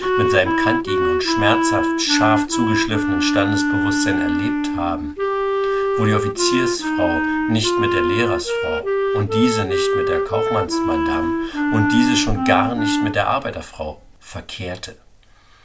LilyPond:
\new Staff \with { instrumentName = "clarinet" } { \time 4/4 \tempo 4 = 146 fis'4 e'4 fis'4 e'4~ | e'4 d'4 e'4 d'4~ | d'1~ | d'8 g'2. f'8~ |
f'8 dis'2 f'4.~ | f'8 ais'4 g'4 a'4 g'8~ | g'4 a'4 e'2 | d'2 c'4 d'4 | }